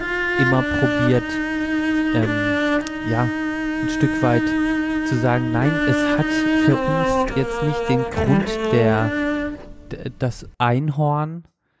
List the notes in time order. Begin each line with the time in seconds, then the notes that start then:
0.00 F4
0.54 D4
1.10 D#4
2.25 D4
2.80 D#4
5.63 D4
6.18 D#4
6.72 C4
7.29 A#3
8.14 A3
8.26 G3
8.45 A3
8.98 D4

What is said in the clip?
immer probiert ähm, ja, ein Stück weit zu sagen, nein, es hat für uns jetzt nicht den Grund, der, der das Einhorn